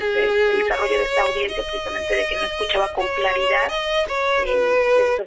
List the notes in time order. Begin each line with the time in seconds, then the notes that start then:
0.00 G#4
0.71 C#5
1.48 D#5
2.99 C#5
3.68 D#5
4.08 C#5
4.45 B4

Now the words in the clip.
este, el desarrollo de esta audiencia precisamente de que no escuchaba con claridad eh, esto